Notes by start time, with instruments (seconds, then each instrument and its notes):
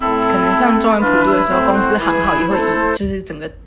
0.00 bassoon A2, clarinet C4, oboe E4, flute A4
0.50 bassoon A3
0.97 bassoon E3, clarinet D4, oboe F4, flute B4
1.25 oboe E4
1.47 bassoon A2, clarinet C4, flute C5
1.74 oboe F#4
1.96 bassoon E3, clarinet E4, oboe G#4, flute B4
2.49 bassoon A3, oboe A4, flute C5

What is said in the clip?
可能像中元普渡的时候，公司行号也会以就是整个。